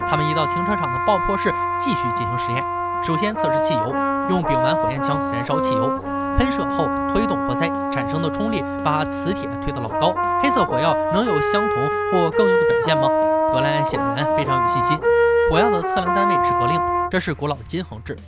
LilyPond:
\new Staff \with { instrumentName = "trombone" } { \time 4/4 \tempo 4 = 112 f'1~ | f'2~ f'16 dis'4 cis'8.~ | cis'16 dis'4 cis'4 c'4 cis'8.~ | cis'1~ |
cis'2~ cis'8 dis'8 f'4 | dis'4 gis'2 ais'4 | dis'2 cis'8 dis'8 f'4 | ais'4 gis'8 fis'8 f'2 | }